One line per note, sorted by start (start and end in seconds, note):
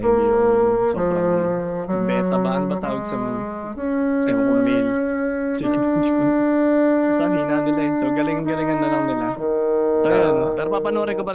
0.02 0.95 A#3
0.95 1.87 F3
1.87 2.81 F#3
2.81 3.75 G#3
3.75 5.61 C#4
5.61 8.42 D4
8.44 9.37 D#4
9.37 11.25 D#3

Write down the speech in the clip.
hindi yung sobrang beta ba? Ano ba tawag sa ewan ko, male? Sige, hindi ko Ang hina nila eh. So, galing-galingan na lang nila. So, yun. Oo. Pero papanoorin ko pa